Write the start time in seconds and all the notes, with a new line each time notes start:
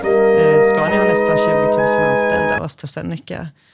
0.00 G3 A#3 A#4 D#5
0.87 G#3 D#4 B4
1.77 G#5